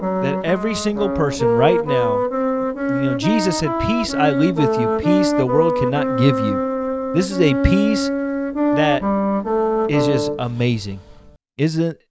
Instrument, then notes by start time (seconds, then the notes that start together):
bassoon
0.00 F#3
0.45 G#3
0.94 C#3
1.38 A#3
1.84 B3
2.29 C4
2.74 C#4
3.21 D#4
3.63 E4
4.07 C#4
4.55 A3
5.01 D4
5.46 B3
5.93 C4
7.29 C#4
8.54 D4
9.00 G3
9.43 A3
9.91 D3